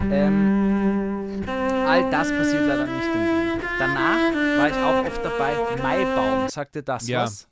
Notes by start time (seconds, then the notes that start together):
0.00 G3
1.46 C4
2.14 D4
2.86 E4
3.61 F4
3.97 E4
4.33 D4
4.69 C4
5.07 A#3
5.78 C4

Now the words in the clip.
Ähm, all das passiert leider nicht in Wien. Danach war ich auch oft dabei. Maibaum, sagte das Yeah, was?